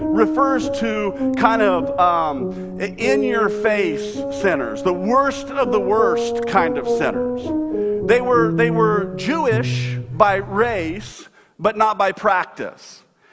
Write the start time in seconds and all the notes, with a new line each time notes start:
0.00 D#4
0.62 C#4
1.18 C4
1.79 C#4
2.38 F#3
3.00 G#3
4.14 C#4
5.63 B3
5.95 A#3
6.56 B3
6.84 A#3
7.13 B3
7.45 D#4
7.71 G#3
8.01 F#3
8.32 E3
8.91 F#3
9.50 B2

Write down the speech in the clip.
refers to kind of um, in your face sinners, the worst of the worst kind of sinners. They were, they were Jewish by race, but not by practice.